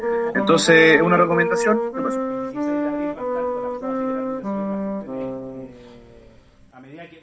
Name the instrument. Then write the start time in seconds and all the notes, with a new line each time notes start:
bassoon
0.00 A#3
0.33 G3
0.63 A3
1.28 A#3
1.91 C4
2.53 D4
3.17 B3
3.80 C4
4.42 G3
5.04 C3